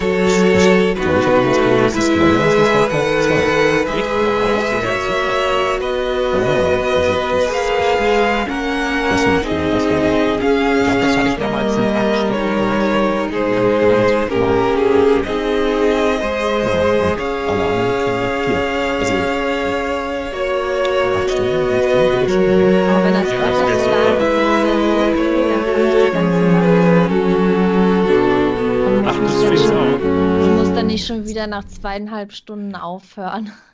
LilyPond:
<<
  \new Staff \with { instrumentName = "violin" } { \time 4/4 \tempo 4 = 62 cis''4 b'4 e''4 fis''4 | e''2 dis''4.~ dis''16 f''16~ | f''8. fis''4 dis''4 f''4 dis''16~ | dis''8. cis''4 c''4 ais'8 gis'8 dis''16~ |
dis''4.~ dis''16 f''2~ f''16~ | f''4 cis''4 dis''4 cis''4 | dis''4 e''8 dis''8 cis''4. b'8 | a'2 gis'4 fis'4 | }
  \new Staff \with { instrumentName = "violin" } { \time 4/4 a'4 fis'4 b'2~ | b'4 cis''4 b'2~ | b'8. ais'4 gis'2 ais'16~ | ais'4.~ ais'16 gis'4 g'4 gis'16~ |
gis'8. c''4 cis''2~ cis''16~ | cis''2~ cis''8 b'8 ais'4 | b'2~ b'8 a'8 gis'4 | fis'2 f'4 cis'4 | }
  \new Staff \with { instrumentName = "viola" } { \time 4/4 fis'4 dis'4 e'8 gis'8 a'4 | gis'4 fis'2~ fis'8. gis'16~ | gis'8. cis'4 dis'4 cis'4 ais16~ | ais8. dis'2 cis'4 dis'16~ |
dis'8. gis'2.~ gis'16~ | gis'4 fis'2.~ | fis'4 e'4. fis'8 cis'4~ | cis'4 d'8 b8 gis8 a16 b16 a4 | }
  \new Staff \with { instrumentName = "cello" } { \time 4/4 fis4 b8 a8 gis4 dis4 | gis4 ais4 b4.~ b16 ais16~ | ais16 gis8 ais4 c'4 cis'4 g16~ | g4.~ g16 gis4 ais4 c'16~ |
c'8. gis4 cis'2~ cis'16~ | cis'4 ais4 b4 fis4 | b8 a8 gis4 a4 f4 | fis4 b,4 cis4 fis,4 | }
>>